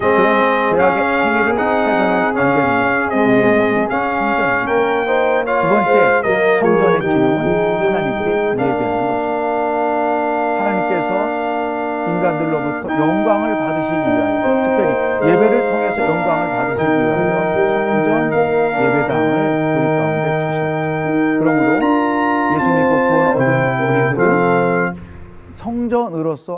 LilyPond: <<
  \new Staff \with { instrumentName = "trumpet" } { \time 4/4 \tempo 4 = 77 dis''4 f''4 fis''4 f''4 | dis''4 f''4 g''4 f''4 | dis''8 cis''8 g''2 f''4~ | f''1~ |
f''8 g''2. f''8~ | f''4. g''2 f''8~ | f''8 g''2. f''8 | ais''4 a''4 g''4 f''4 | }
  \new Staff \with { instrumentName = "horn" } { \time 4/4 gis'1~ | gis'2 ais'8 c''8 cis''8 c''8 | ais'8 gis'8 g'8 gis'8 ais'2~ | ais'1~ |
ais'2~ ais'8 c''4.~ | c''8 ais'2.~ ais'8~ | ais'1~ | ais'4 c''4. ais'8 a'4 | }
  \new Staff \with { instrumentName = "trombone" } { \time 4/4 c'4 cis'4 dis'4 cis'4 | gis4 cis'4. dis'8 f'4 | ais4 dis'2 d'4~ | d'1~ |
d'8 dis'2.~ dis'8~ | dis'8 d'4 dis'2~ dis'8 | d'8 dis'2.~ dis'8 | f'2 e'4 c'4 | }
  \new Staff \with { instrumentName = "tuba" } { \time 4/4 gis4 cis'4 c'4 cis'4 | c'4 cis'4 ais4. gis8 | fis8 f8 dis8 f8 g8 gis8 ais4~ | ais1~ |
ais8 dis'4. d'8 c'8 ais8 gis8~ | gis8 ais4 dis8 f8 g8 dis8 ais8~ | ais8 dis2~ dis8 dis'4 | d'4 c'4 c4 f4 | }
>>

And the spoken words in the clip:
그런 죄악의 행위를 해서는 안 되느냐? 우리의 몸이 성전이기 때문에. 두 번째, 성전의 기능은 하나님께 예배하는 것입니다. 하나님께서 인간들로부터 영광을 받으시기 위하여, 특별히 예배를 통해서 영광을 받으시기 위하여 성전 예배당을 우리 가운데 주셨죠. 그러므로 예수 믿고 구원 얻은 우리들은 성전으로서